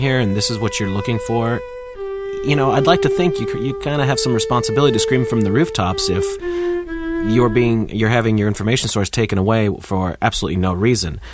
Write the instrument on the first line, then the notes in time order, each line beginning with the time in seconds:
viola
0.00 B4
1.95 G4
3.92 A4
5.89 G4
6.40 F4
6.86 E4